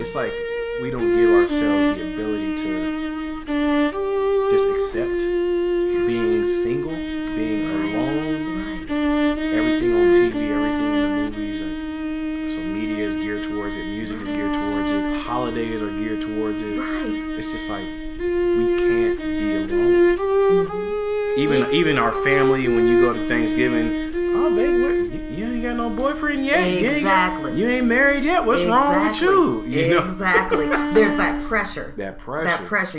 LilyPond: \new Staff \with { instrumentName = "viola" } { \time 4/4 \tempo 4 = 61 ais'4 f'8 d'8 dis'4. d'8 | g'4 f'2 dis'4~ | dis'4 d'8 dis'8 f'8 d'4 dis'8~ | dis'2~ dis'8 d'4 dis'8~ |
dis'2~ dis'8 f'4 dis'8 | f'8 g'8 gis'4. g'8 f'8 dis'8~ | dis'8 f'4 dis'2~ dis'8~ | dis'2. d'4 | }